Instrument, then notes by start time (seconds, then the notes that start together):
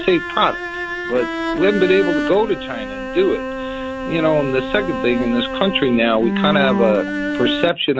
cello
0.00 F4
1.18 E4
1.57 D4
2.34 C4
6.21 G3
6.95 D4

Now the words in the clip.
safe product. But we haven't been able to go to China and do it. You know, and the second thing in this country now, we kind of have a perception